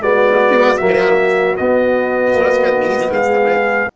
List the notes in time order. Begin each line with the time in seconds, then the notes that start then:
0.00 G#3 B3 F#4 D5
0.77 F#3 A#3 E5
1.56 B3 D#5
2.33 A#3
3.10 G#3 G#4 F5